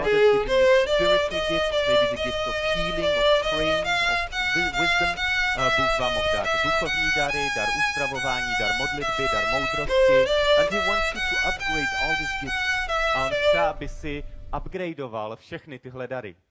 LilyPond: \new Staff \with { instrumentName = "violin" } { \time 4/4 \tempo 4 = 140 gis'4 c''4 d''4 dis''4 | d''4 dis''2 d''4 | dis''4 f''4 fis''4 f''4 | fis''4 e''4 dis''4 e''4 |
fis''4 gis''2 fis''4~ | fis''4 e''2 c''4 | d''4 e''4 fis''4 g''4~ | g''4 fis''4 e''4 d''4 | }